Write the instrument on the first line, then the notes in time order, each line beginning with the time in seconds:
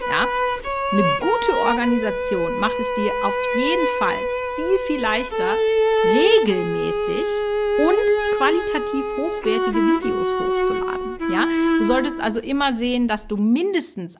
violin
0.00 B4
0.64 C#5
1.20 A#4
1.79 B4
5.30 A4
6.48 G#4
9.44 F#4
9.73 E4
10.01 F#4
11.18 E4